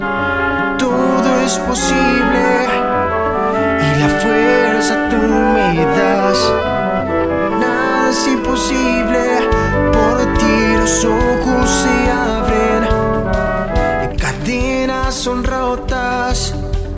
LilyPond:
<<
  \new Staff \with { instrumentName = "flute" } { \time 4/4 \tempo 4 = 136 gis'2 fis'2 | gis'4 a'4 b'4 cis''8 d''8 | e''4 fis''2. | g''4 fis''8 e''8 d''4 e''4~ |
e''8 d''8 cis''2 b'4 | e''4 cis''4 d''4 cis''4 | b'2 a'2 | b'4 cis''4 dis''4 e''4 | }
  \new Staff \with { instrumentName = "oboe" } { \time 4/4 f'2 cis'2 | gis'4. fis'8 e'2 | a'1 | b'4 cis''4 b'2 |
a'8 gis'8 a'2 b'4~ | b'4 a'4. gis'8 a'4~ | a'4 gis'4 fis'2 | e'2 fis'4 gis'4 | }
  \new Staff \with { instrumentName = "clarinet" } { \time 4/4 cis'2 a2 | cis'2 b4 a8 b8 | cis'4 d'2.~ | d'4 cis'4 fis'4 b4 |
e'1~ | e'2 d'4 e'4~ | e'2 cis'2 | b4 a2 b4 | }
  \new Staff \with { instrumentName = "bassoon" } { \time 4/4 cis2 fis2 | f4 fis4 gis4 a4~ | a4 d'4 d4 d'8 cis'8 | b4 ais4 b8 a8 gis8 fis8 |
e4 a2 gis4~ | gis4 a4 b4 cis'8 d'8 | e'4 e4 fis2 | gis4 a4 fis4 e4 | }
>>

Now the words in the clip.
todo es posible y la fuerza tú me das. Nada es imposible, por ti los ojos se abren, cadenas son rotas